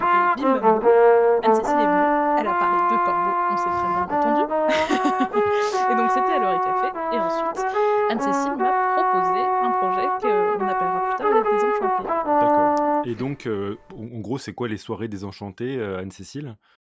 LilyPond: \new Staff \with { instrumentName = "trombone" } { \time 4/4 \tempo 4 = 147 f'4 c'8 a8 ais4. a8 | d'2 f'2~ | f'2 d'4 dis'4 | fis'4 gis'4 fis'2~ |
fis'4 e'4. fis'8 gis'4 | cis'4 fis'2.~ | fis'4 gis'4 fis'4. gis'16 a'16 | gis'4 fis'8 e'8 d'2 | }